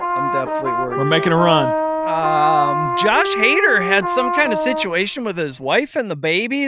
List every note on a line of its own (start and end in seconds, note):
0.00 0.44 F4
0.45 0.64 D#4
0.64 0.86 F4
0.90 1.35 G4
1.37 2.22 D#4
2.22 3.11 F4
3.13 4.01 G4
4.01 4.43 F4
4.43 4.88 D#4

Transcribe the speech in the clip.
I'm definitely worried. We're making a run. Um, Josh Hader had some kind of situation with his wife and the baby.